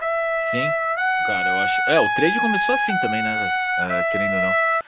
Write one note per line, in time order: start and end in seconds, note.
0.00 0.96 E5
0.96 1.93 F#5
1.93 2.89 G#5
2.89 3.85 F#5
3.88 4.81 E5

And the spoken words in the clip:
Sim, cara, eu acho. É, o trade começou assim também, né, velho? É, querendo ou não.